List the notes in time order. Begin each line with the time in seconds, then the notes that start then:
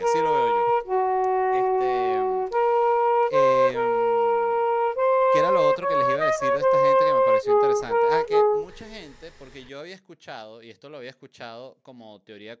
0.00 A#4
0.84 F#4
2.50 A#4
3.30 C5
3.73 A#4
4.95 C5
5.79 C#5
6.18 D#5
6.38 C#5
6.60 C5
7.42 G#4
7.88 A#4
8.26 G#4